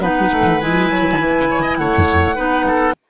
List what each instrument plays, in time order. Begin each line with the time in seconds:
0.00 bassoon B3, clarinet D#4, oboe B4, flute F#5
0.31 bassoon A3
0.60 bassoon G#3, clarinet E4, flute G#5
0.90 bassoon F#3
1.19 bassoon E3
1.50 oboe C#5
1.61 oboe D#5
1.76 bassoon A3, oboe C#5, flute F#5
2.35 bassoon B3, clarinet D#4, oboe B4
2.67 oboe A4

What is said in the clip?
das nicht per se so ganz einfach möglich mhm. ist. Das